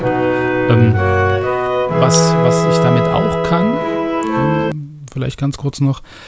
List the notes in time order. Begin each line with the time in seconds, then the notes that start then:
0.00 B2 D#4 F#4 B4
0.92 A#3 F#4 C#5 F#5
1.41 B3 B4 D#5
1.88 E3 G#4 E5
3.79 G#3 E4
4.22 A3 A4
4.28 C5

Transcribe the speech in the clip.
Ähm, was, was ich damit auch kann, ähm, vielleicht ganz kurz noch,